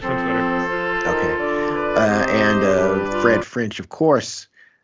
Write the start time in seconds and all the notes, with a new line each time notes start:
0.00 F3 C4 A4 C5
0.68 F4
1.04 D#3
1.37 D3 D5
1.74 B4
2.05 C3 G4 C5 D#5
2.74 G2 B4 D5
3.10 F4